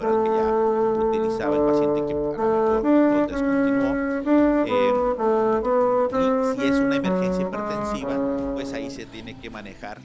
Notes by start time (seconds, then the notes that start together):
0.00 A3
1.41 D3
2.36 A3
2.82 D4
3.30 C#4
4.24 D4
4.67 B3
5.18 A3
5.61 B3
6.11 C4
6.55 C#4
7.02 F#3
7.51 G#3
7.99 C#3